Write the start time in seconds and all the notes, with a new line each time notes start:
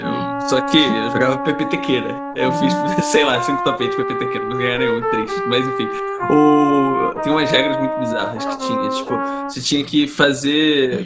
0.00 C#4
2.37 D4
3.35 F4
3.79 G4
4.76 A#4
5.01 A4
5.27 G4
6.19 F4
7.16 D#4
8.36 C#4
8.58 C4
9.08 C#4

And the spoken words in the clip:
Eu- só que eu jogava PPTqueira. Eu fiz, sei lá, cinco tapetes PPTqueira, não ganhei nenhum, três. Mas enfim. O... Tem umas regras muito bizarras que tinha. Tipo, você tinha que fazer.